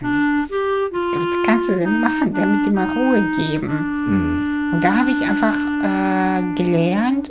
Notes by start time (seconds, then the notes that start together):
0.01 D4
0.49 G4
0.90 F4
1.81 D#4
2.30 D4
2.72 D#4
3.64 D4